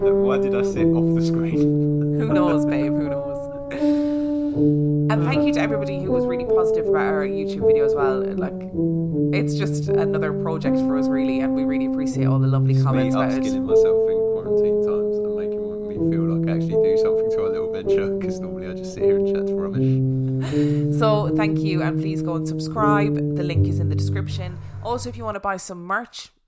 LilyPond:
\new Staff \with { instrumentName = "tuba" } { \time 4/4 \tempo 4 = 79 g4 e4 d4 d'4 | cis'4 d'4 d4 d'8 cis'8 | b8 a8 g4 a8 g8 fis8 e8 | d4 g4 c'2 |
c4 c'4 a4 gis4~ | gis4 e4 a4. g8 | fis4 g4 c4 d4 | dis2 d4 g,4 | }